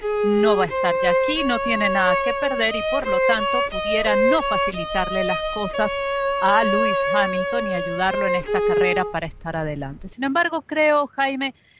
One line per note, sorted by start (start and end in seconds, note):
0.00 0.67 G#4
0.69 1.35 C5
1.35 2.68 C#5
2.68 3.02 D#5
3.04 3.36 C5
3.36 3.70 C#5
3.71 4.04 D#5
4.04 4.38 C5
4.39 4.73 C#5
4.73 5.73 D#5
5.73 8.09 C#5
8.09 8.42 C5
8.46 9.13 G#4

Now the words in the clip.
No va a estar ya aquí, no tiene nada que perder y por lo tanto pudiera no facilitarle las cosas a Lewis Hamilton y ayudarlo en esta carrera para estar adelante. Sin embargo, creo, Jaime,